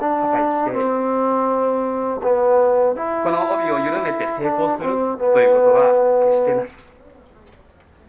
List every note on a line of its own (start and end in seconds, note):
0.00 0.72 D4
0.72 2.21 C4
2.22 2.95 B3
2.95 4.42 E4
4.42 4.79 D4
4.82 5.18 C4
5.18 6.66 B3